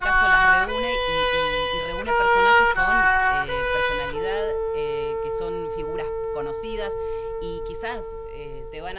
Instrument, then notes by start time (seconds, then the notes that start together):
oboe
0.00 F#4
0.67 B4
2.06 A#4
2.75 F#4
3.47 B4
4.13 A4